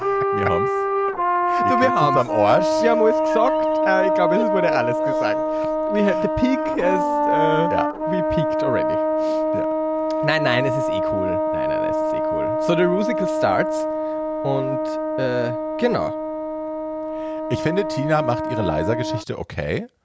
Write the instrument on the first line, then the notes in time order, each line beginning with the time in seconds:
trombone
0.00 G4
1.16 F4
2.25 D#4
6.80 D4
7.95 D#4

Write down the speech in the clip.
Wir haben's. Ihr Du, wir haben's. am Arsch. Wir haben alles gesagt. Äh, ich glaube, es wurde alles gesagt. We had the peak as äh, Ja. we peaked already. Ja. Nein, nein, es ist eh cool. Nein, nein, es ist eh cool. So, the musical starts und äh, genau. Ich finde, Tina macht ihre Liza-Geschichte okay.